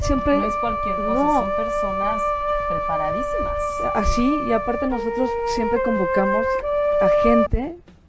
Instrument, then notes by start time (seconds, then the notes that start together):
flute
0.00 D5
4.91 A#4
5.75 C5
6.61 D5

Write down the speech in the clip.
siempre... No es cualquier cosa, son personas preparadísimas. Así, y aparte nosotros siempre convocamos a gente